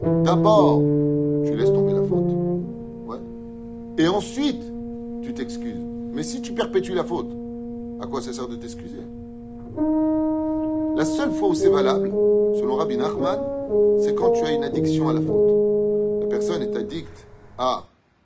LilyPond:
\new Staff \with { instrumentName = "tuba" } { \time 4/4 \tempo 4 = 114 e4 d2 g4 | f4 ais2.~ | ais1~ | ais1~ |
ais2~ ais8 dis'4.~ | dis'2 g4 gis4~ | gis4 cis'4 gis4 ais4 | dis4 gis2. | }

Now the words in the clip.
d'abord, tu laisses tomber la faute. Et ensuite, tu t'excuses. Mais si tu perpétues la faute, à quoi ça sert de t'excuser? La seule fois où c'est valable, selon Rabbi Nachman, c'est quand tu as une addiction à la faute. La personne est addicte à.